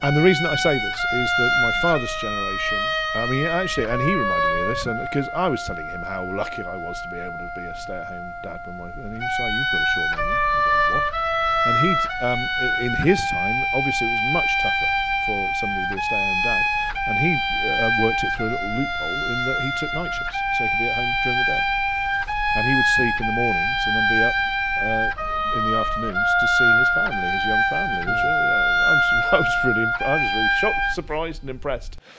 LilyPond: \new Staff \with { instrumentName = "oboe" } { \time 4/4 \tempo 4 = 62 fis''4 f''4 dis''2 | cis''4 f''2.~ | f''4. fis''4 d''4 e''8~ | e''8 fis''4 g''2~ g''8~ |
g''8 gis''4 g''4. f''4~ | f''4 g''2 gis''4 | g''2 dis''4 f''4 | g''4 f''2 g''4 | }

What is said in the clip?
And the reason that I say this is that my father's generation, I mean, actually, and he reminded me of this, and because I was telling him how lucky I was to be able to be a stay-at-home dad when my, and he was like, "You've got a short memory." I was like, "What?" And he'd, um, in his time, obviously, it was much tougher for somebody to be a stay-at-home dad, and he uh, worked it through a little loophole in that he took night shifts so he could be at home during the day, and he would sleep in the mornings and then be up. Uh, in the afternoons to see his family, his young family, which uh, yeah, I was I was really imp- I was really shocked, surprised, and impressed